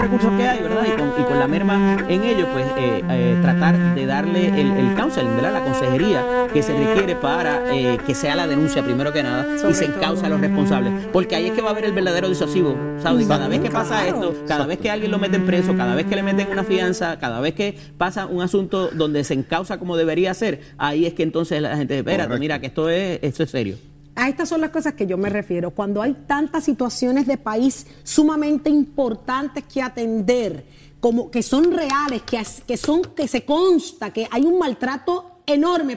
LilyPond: \new Staff \with { instrumentName = "cello" } { \time 4/4 \tempo 4 = 60 g8 a8 b8 g8 c'4 f4 | g4 c'4 b8 a8 b4 | cis'4 d'4 g4 a4 | d2. fis4 |
g8 a8 d2.~ | d1~ | d1~ | d1 | }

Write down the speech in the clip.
recursos que hay, ¿verdad? Y con, y con la merma en ello, pues eh, eh, tratar de darle el, el, counseling, ¿verdad? La consejería que se requiere para eh, que sea la denuncia, primero que nada, y se encauce a los responsables. Porque ahí es que va a haber el verdadero disuasivo, Saudi. Cada vez que pasa esto, cada vez que alguien lo mete en preso, cada vez que le meten una fianza, cada vez que pasa un asunto donde se encausa como debería ser, ahí es que entonces la gente, espérate, mira que esto es, esto es serio. A estas son las cosas que yo me refiero. Cuando hay tantas situaciones de país sumamente importantes que atender, como que son reales, que, que, son, que se consta que hay un maltrato enorme,